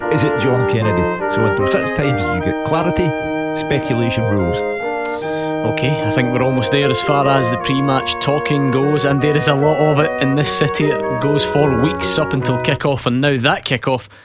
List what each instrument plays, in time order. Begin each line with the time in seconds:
0.00 tuba A#3, trombone D4, horn F4, trumpet A#4
0.20 tuba A3
0.38 tuba G3, horn G4
0.79 tuba F3, trombone D#4, horn A4, trumpet C5
1.18 tuba G3, trombone D4, horn G4, trumpet A#4
1.57 trombone C4, tuba C4, trumpet D#5
1.81 trombone G#4, horn C5
2.00 tuba D4, trombone G4, horn A#4, trumpet F5
2.21 trombone F4
2.38 trombone D#4, tuba D#4, trumpet G5
3.20 tuba D#3
3.60 tuba D#4
3.82 tuba D4
3.98 tuba C4, horn C5
4.19 tuba A#3
4.38 tuba G#3, trumpet F5
4.80 tuba A#3, trombone D4, horn A#4
5.20 tuba D#3, trombone D#4, trumpet G5
5.98 tuba D#4
6.21 tuba D4
6.41 tuba C4, horn C5
6.62 tuba A#3
6.79 tuba A3, trombone F4, trumpet F5
7.02 tuba G3, horn A#4
7.22 tuba A3, horn C5, trumpet D#5
7.39 tuba F3
7.58 tuba A#3, horn A#4, trumpet C#5
8.80 tuba F#3, trombone F#4
9.17 tuba B3, horn B4, trumpet D#5
9.58 tuba A#3, horn C#5, trumpet E5
9.96 tuba B3, trumpet D#5
10.20 horn B4
10.39 tuba F#3, horn A#4, trumpet C#5
10.78 tuba G3, trombone D#4, trumpet D#5
11.01 trumpet C#5
11.20 tuba G#3, horn G#4, trumpet B4
11.37 tuba F#3
11.58 tuba F3, trombone C#4
11.98 tuba F#3, horn F#4, trumpet A#4
12.40 tuba B2, trombone D#4, trumpet B4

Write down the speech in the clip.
Is it John Kennedy? So until such times as you get clarity, speculation rules. Okay, I think we're almost there as far as the pre match talking goes, and there is a lot of it in this city. It goes for weeks up until kick-off, and now that kick-off